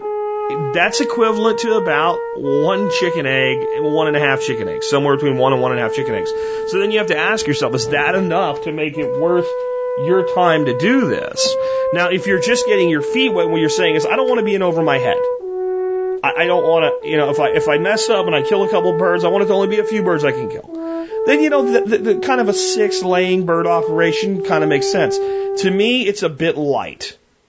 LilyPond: \new Staff \with { instrumentName = "horn" } { \time 4/4 \tempo 4 = 74 gis'4 ais'2 b'4 | a'1~ | a'2. b'4~ | b'2 c''4 b'4 |
a'2 b'4 fis'4 | b'4 a'2.~ | a'4. e'8 a'8 g'8 fis'4~ | fis'4 a'4 g'2 | }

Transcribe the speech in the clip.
That's equivalent to about one chicken egg one and a half chicken eggs, somewhere between one and one and a half chicken eggs. So then you have to ask yourself, is that enough to make it worth your time to do this? Now, if you're just getting your feet wet, what you're saying is, I don't want to be in over my head. I, I don't want to, you know, if I if I mess up and I kill a couple birds, I want it to only be a few birds I can kill. Then you know the, the, the kind of a six laying bird operation kind of makes sense. To me, it's a bit light.